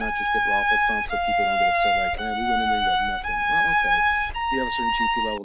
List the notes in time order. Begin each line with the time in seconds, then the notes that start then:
0.00 G#5
1.09 F5
2.17 F#5
3.23 G#5
4.33 A#5